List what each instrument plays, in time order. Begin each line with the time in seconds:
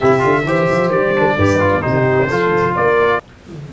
0.00 tuba C3, trombone E4, horn G4, trumpet E5
0.19 tuba D3, trombone F4
0.44 tuba E3, trombone G4, horn C5
0.70 tuba F3
0.90 tuba G3, trumpet D5
1.16 trombone D4
1.36 tuba G2, trombone G4, horn B4
1.59 trombone F4
1.81 tuba C3, trombone D#4, horn G4, trumpet C5
2.28 tuba F3, trombone F4, horn A4
2.75 tuba A#3, horn A#4, trumpet D5